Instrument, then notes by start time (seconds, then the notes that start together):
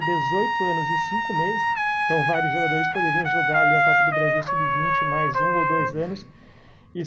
trumpet
0.00 A#5
1.76 G#5
2.34 F#5
2.94 G#5
3.24 F#5
3.53 F5
4.12 D#5
4.46 C#5
5.34 C5